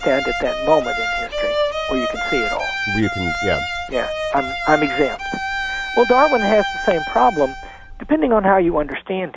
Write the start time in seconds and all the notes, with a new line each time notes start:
0.00 F5
0.45 D#5
0.84 F5
1.31 D5
1.72 D#5
2.15 F5
2.59 G5
3.02 F5
3.92 D#5
4.36 F5
5.18 G5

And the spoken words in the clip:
stand at that moment in history where you can see it all. Where you can, yeah, yeah, I'm I'm exempt. Well, Darwin has the same problem, depending on how you understand